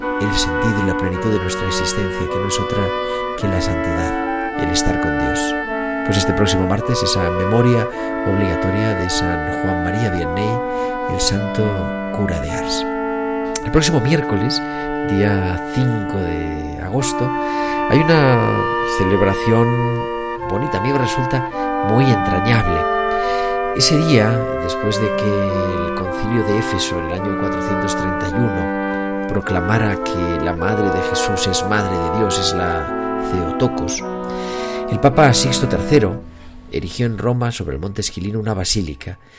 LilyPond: <<
  \new Staff \with { instrumentName = "flute" } { \time 4/4 \tempo 4 = 53 b'4 cis''4 d''4 e''8 fis''16 g''16 | fis''4 e''4 d''4 e''4 | fis''2 e''2 | fis''2. a''4 |
ais''2 a''4 g''4 | f''4 e''4 d''4 c''4 | d''4 b'4 a'4 b'4 | a'8 g'8 fis'8 e'8 fis'4 e'4 | }
  \new Staff \with { instrumentName = "oboe" } { \time 4/4 fis'4 ais'4 b'4 a'4~ | a'2 b'4 a'4~ | a'4 b'2 a'4~ | a'2. d''4~ |
d''2 c''4 d''4~ | d''4. c''4 b'8 g'4 | a'4 g'4 fis'8 e'8 fis'4 | e'2 dis'4 b4 | }
  \new Staff \with { instrumentName = "clarinet" } { \time 4/4 d'4 fis'2 e'4 | d'4 cis'4 fis'4 e'4 | d'2. cis'4 | d'2. f'4~ |
f'2~ f'8 e'8 d'4 | g'2~ g'8 f'8 e'4 | d'2 dis'8 e'8 b4~ | b4 c'4 fis8 a8 g4 | }
  \new Staff \with { instrumentName = "bassoon" } { \time 4/4 b4 fis4 b4 cis'4 | d'4 a4 b4 cis'4 | d'4 b4 g4 a4 | d2. d'4 |
ais2 f'4 b8 g8 | a8 b8 c'4 g4 c4 | fis4 g4 c'4 dis4 | e4 a,8 b,16 c16 b,4 e,4 | }
>>